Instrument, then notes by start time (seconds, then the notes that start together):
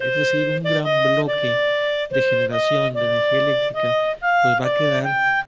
clarinet
0.00 C5
0.64 D5
0.83 D#5
1.26 D5
2.10 C5
2.50 D#5
2.94 D5
3.73 D#5
4.21 F5
4.62 D5
5.03 G5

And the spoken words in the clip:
Es decir, un gran bloque de generación de energía eléctrica pues va a quedar